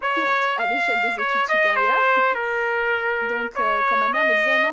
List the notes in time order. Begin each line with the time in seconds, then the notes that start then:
0.01 C#5
0.59 F5
1.18 C#5
1.48 D#5
1.75 C5
2.34 A#4
3.55 C#5
4.13 D#5